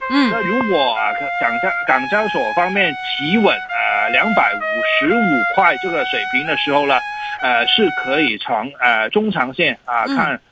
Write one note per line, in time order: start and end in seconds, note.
0.00 0.93 C5
0.95 1.87 F5
1.87 2.75 G#5
2.75 3.67 F#5
3.68 4.60 F5
4.60 5.06 D#5
5.08 5.53 F5
5.53 6.45 F#5
6.45 7.37 G#5
7.38 8.28 F#5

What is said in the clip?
嗯，那如果啊港交港交所方面企稳呃两百五十五块这个水平的时候呢，呃是可以从呃中长线啊看。